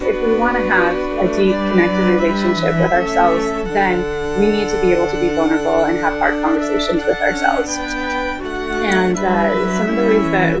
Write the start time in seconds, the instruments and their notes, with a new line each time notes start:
0.00 cello B3, viola D4, violin F#4 B4
1.09 cello A3
1.44 cello G3, violin B4 D5
1.84 cello F#3
2.19 cello G3, violin E5
2.55 cello E3
2.91 cello A3, viola C#4, violin A4
3.65 cello D3, viola D4, violin F#5
6.22 cello D4
6.59 violin E5
6.97 violin F#5
7.30 cello C#4
7.64 cello B3, violin B4 G5
8.38 cello A3, violin F#4
8.45 violin F#5
9.13 cello G3, violin B4 E5
9.52 cello F#3
9.85 cello G3, viola C#4, violin E4
10.22 cello E3